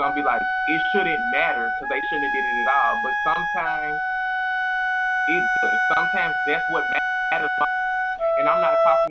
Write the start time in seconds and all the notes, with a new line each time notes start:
0.00 F#5
1.82 G#5
3.63 F#5
8.18 E5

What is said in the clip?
are gonna be like, it shouldn't matter because they shouldn't have did it at all. But sometimes it does. Sometimes that's what matters most. And I'm not talking